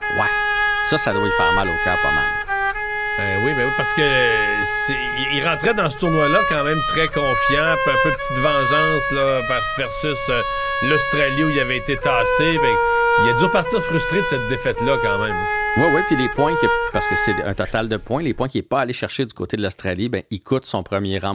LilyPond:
\new Staff \with { instrumentName = "oboe" } { \time 4/4 \tempo 4 = 110 gis'2 ais'4 gis'4~ | gis'8 g'8 gis'2.~ | gis'2. cis''4 | dis''4 cis''4 c''4 cis''4~ |
cis''4 dis''4 cis''2~ | cis''2 b'4 ais'4~ | ais'4 b'2 ais'4 | gis'2 ais'4 gis'4 | }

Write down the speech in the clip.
Ouais. Ça, ça doit y faire mal au cœur pas mal. Euh, oui, ben oui, parce que euh, il rentrait dans ce tournoi-là quand même très confiant, puis un peu petite vengeance là, vers- versus euh, l'Australie où il avait été tassé. Que il a dû repartir frustré de cette défaite-là quand même. Oui, oui, puis les points, a- parce que c'est un total de points, les points qu'il n'est pas allé chercher du côté de l'Australie, ben, il coûte son premier rang